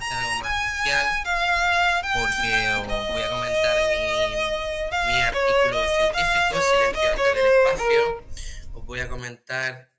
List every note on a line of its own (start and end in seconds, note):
0.00 0.41 A#5
0.43 1.24 G#5
1.24 2.02 F5
2.02 2.84 G5
2.89 4.91 D#5
4.91 5.32 F5
5.33 5.71 C#5
5.71 6.12 D#5
6.13 6.53 F5
6.53 6.93 C#5
6.94 7.14 D#5
7.17 7.35 C#5
7.35 7.76 C5
7.78 8.19 A#4